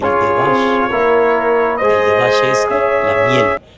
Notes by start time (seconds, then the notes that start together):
0.01 C#4 F4 G#4 C#5
0.45 C4
0.90 A#3 E4 A#4
1.76 G#3 G#4 C5 D#5
2.68 C#4 C#5 E5